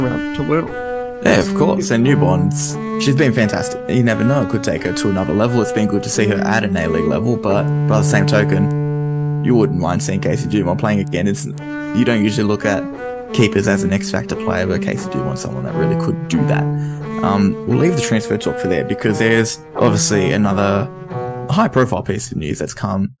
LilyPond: \new Staff \with { instrumentName = "double bass" } { \time 4/4 \tempo 4 = 88 d'4 b4 g4 d4 | a4 b4 cis'4 d'4 | b4 g4 a4 d4~ | d1~ |
d4 d'4. cis'8 b8 a8 | g4 a8 g8 fis4 e4 | d4 a4 ais4 b4 | dis4 e8 cis8 fis4 b,4 | }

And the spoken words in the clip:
around to learn off? Yeah, of course. And Newbon's she's been fantastic. You never know; it could take her to another level. It's been good to see her at an A League level, but by the same token, you wouldn't mind seeing Casey Dumont playing again. It's you don't usually look at keepers as an X factor player, but Casey want someone that really could do that. Um, we'll leave the transfer talk for there because there's obviously another high profile piece of news that's come